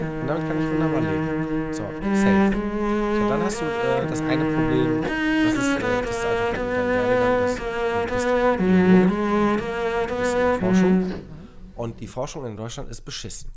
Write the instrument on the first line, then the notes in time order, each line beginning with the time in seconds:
cello
0.00 D#3
2.01 G3
2.53 G#3
3.52 A#3
4.02 D#3
5.08 D#4
5.55 C#4
5.81 B3
6.03 A#3
6.55 B3
7.57 A#3
8.09 B3
8.58 F#3
9.08 G#3
9.58 A#3
10.08 B3
10.59 F#3